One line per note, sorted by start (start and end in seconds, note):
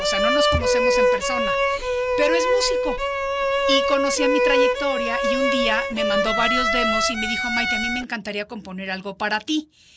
0.00 0.59 D5
0.60 1.19 B4
1.20 1.79 C#5
1.80 2.97 B4
2.97 4.16 C#5
4.16 4.74 B4
4.74 5.93 C#5
5.96 6.25 D5
6.25 7.13 E5
7.13 8.03 F#5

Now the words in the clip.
O sea, no nos conocemos en persona. Pero es músico. Y conocía mi trayectoria y un día me mandó varios demos y me dijo, Maite, a mí me encantaría componer algo para ti.